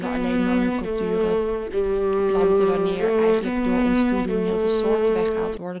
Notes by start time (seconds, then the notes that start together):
0.01 B3
0.84 A3
1.72 G3
2.99 A3
3.44 B3
4.29 A3